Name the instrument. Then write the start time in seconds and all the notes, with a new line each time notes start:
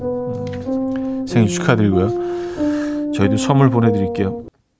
tuba
0.00 B3
0.65 C4
1.30 F3
1.91 F4
2.56 D4
3.21 C4
3.79 A#3